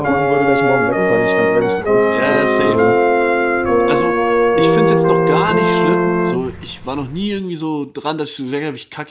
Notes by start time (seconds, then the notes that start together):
0.00 C#4 G#4 F5
0.07 C#4
0.91 F#3 A#4 D#5
1.61 F#5
1.81 G#3 C4 G#4 D#5
2.29 F#4
2.72 A3 F4 F5
3.65 A#3 C#5
4.12 A#3
4.55 E3 G4
5.03 C5
5.47 F3 A3 F4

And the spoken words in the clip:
machen würde, wäre ich morgen weg, sage ich ganz ehrlich, wie es ist. Ja, ist, safe. Äh, also, ich finde es jetzt noch gar nicht schlimm. So, ich war noch nie irgendwie so dran, dass ich so gesagt habe, ich kacke